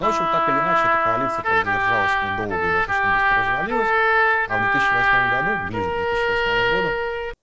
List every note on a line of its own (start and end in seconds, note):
0.02 1.44 E4
1.44 1.64 A4
1.64 2.46 G4
2.50 2.87 A4
2.87 3.69 G4
3.69 4.48 A4
4.48 5.71 G4
5.72 7.34 A#4